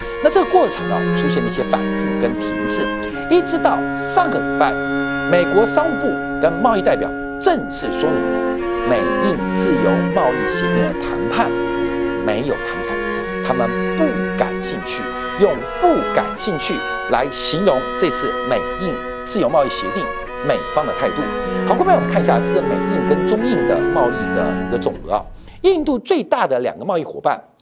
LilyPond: <<
  \new Staff \with { instrumentName = "oboe" } { \time 4/4 \tempo 4 = 77 cis''2. c''4 | f''1~ | f''2. cis''4 | ais'4 c''4 ais'2 |
cis''2. dis''4 | e''4 fis''4 dis''2~ | dis''4 cis''4 dis''2 | cis''8 b'8 a'4 gis'8 fis'4. | }
  \new Staff \with { instrumentName = "viola" } { \time 4/4 ais'4 gis'4 ais'4 gis'4~ | gis'1~ | gis'2 f'2 | ais'4. a'8 f'2 |
ais'2. b'4~ | b'4 cis''4 b'2~ | b'4 cis''4 b'4. ais'8 | gis'4. fis'8 f'4 cis'4 | }
  \new Staff \with { instrumentName = "cello" } { \time 4/4 f'2 dis'2 | cis'1~ | cis'2 c'4 ais8 c'8 | cis'4 fis'8 f'16 dis'16 cis'2 |
f'4 fis'2. | gis'4 fis'2.~ | fis'2. b4 | cis'2 b8 a4. | }
  \new Staff \with { instrumentName = "cello" } { \time 4/4 ais4 f4 g4 gis4 | cis1~ | cis2 a4 ais8 gis8 | fis8 f8 dis8 f8 ais,2 |
ais8 gis8 fis2 b4 | ais8 gis8 ais4 b2~ | b4 ais4 b8 ais8 gis8 fis8 | f4 fis4 cis4 fis,4 | }
>>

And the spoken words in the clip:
那这个过程呢，出现了一些反复跟停滞，一直到上个礼拜，美国商务部跟贸易代表正式说明。美印自由贸易协定的谈判没有谈成，他们不感兴趣，用不感兴趣来形容这次美印自由贸易协定美方的态度。好，后面我们看一下，这是美印跟中印的贸易的一个总额。印度最大的两个贸易伙伴，